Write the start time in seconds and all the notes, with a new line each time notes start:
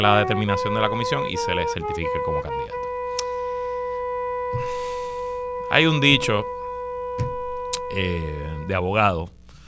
0.00 F#4
0.46 B4
1.31 A#4
1.77 G#4
2.00 B4
2.46 A#4
2.68 B4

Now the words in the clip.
la determinación de la comisión y se le certifique como candidato. Hay un dicho eh, de abogado